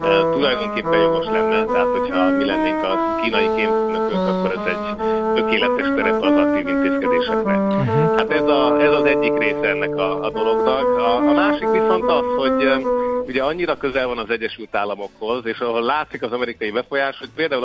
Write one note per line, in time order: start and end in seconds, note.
0.00 0.40 E3
0.40 0.81 G#3
0.82 1.24 E3
1.25 1.66 A3
1.66 2.07 B3
2.07 2.49 C#4
2.49 2.88 D#4
2.88 3.29 E4
3.31 4.11 A3
4.11 4.53 F#3
4.54 4.96 G#3
4.97 5.58 A3
5.58 5.78 B3
5.78 5.98 C#4
5.99 6.20 A3
6.22 6.63 D4
6.63 7.02 C#4
7.02 7.23 B3
7.26 7.43 A3
7.43 7.84 G3
7.85 8.26 A3
8.27 10.32 D3
10.32 10.74 A3
10.77 11.17 B3
11.17 11.58 D4
11.61 11.99 A3
11.99 12.40 B3
12.43 12.81 C4
12.81 13.23 B3